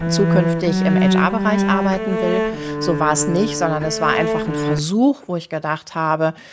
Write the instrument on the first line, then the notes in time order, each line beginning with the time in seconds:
cello
0.00 E3
0.65 F#3
1.28 G3
1.94 A3
2.53 D3
3.83 A3
4.46 D3